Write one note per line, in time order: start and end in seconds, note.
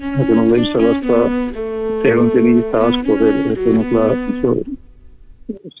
0.00 0.50 C#4
0.56 0.78 D4
0.78 1.02 C#4
1.02 1.52 B3
1.54 2.79 A3
2.79 3.03 B3
3.03 3.54 C#4
3.55 3.79 F#3
3.79 4.54 B3